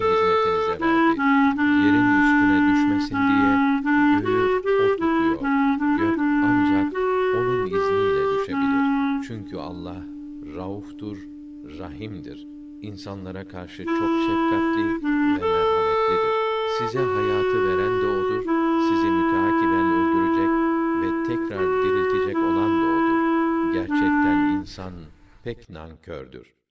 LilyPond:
\new Staff \with { instrumentName = "clarinet" } { \time 4/4 \tempo 4 = 78 a'4 e'8 cis'8 d'2 | cis'4 d'8 fis'8 g'8 e'8 cis'8 d'16 e'16 | d'4 fis'4 g'4 cis'4 | d'1~ |
d'2 e'4. d'8 | a'2 fis'2 | e'1 | fis'4 e'2 d'4 | }